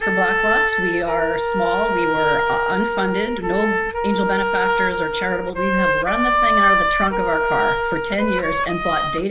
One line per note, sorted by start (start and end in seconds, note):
0.00 1.04 A4
1.06 3.41 A#4
3.41 3.93 A4
3.93 5.51 A#4
5.54 6.05 C5
6.05 7.11 D5
7.11 8.16 A#4
8.17 8.42 B4
8.42 8.67 C#5
8.67 9.20 D#5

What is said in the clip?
for Blacklocks. We are small. We were uh, unfunded, no angel benefactors or charitable. We have run the thing out of the trunk of our car for 10 years and bought date